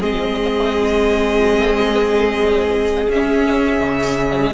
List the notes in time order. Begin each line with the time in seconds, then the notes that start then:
0.00 G#3 C4 G#4 D#5
3.08 C#4 E5
3.80 C#3